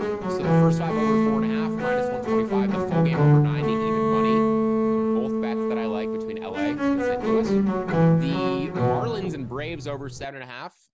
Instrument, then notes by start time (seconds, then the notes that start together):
double bass
0.00 G#3
0.22 F#3
0.45 E3
0.89 A3
1.79 B3
2.26 A3
2.48 G3
2.71 F#3
2.92 E3
3.16 D3
3.61 A3
6.54 D4
6.77 C#4
6.97 B3
7.22 A3
7.46 G3
7.67 F#3
7.92 E3
8.32 F#3
8.78 B2